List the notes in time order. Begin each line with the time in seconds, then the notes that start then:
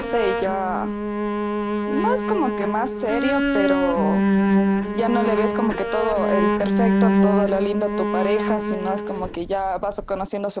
0.00 A#3
0.46 G#3
3.08 C#4
3.95 G3
4.82 G#3
5.72 A#3
6.16 G#3
6.61 G3
7.46 G#3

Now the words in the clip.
sé, ya, no es como que más serio, pero ya no le ves como que todo el perfecto, todo lo lindo a tu pareja, sino es como que ya vas conociéndose